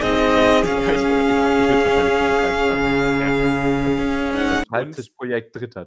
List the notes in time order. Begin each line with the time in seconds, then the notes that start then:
0.00 C4 D#4 G#4 D#5
0.64 C#4 F5
2.72 C#3
3.98 C#4
4.33 D#4 F#5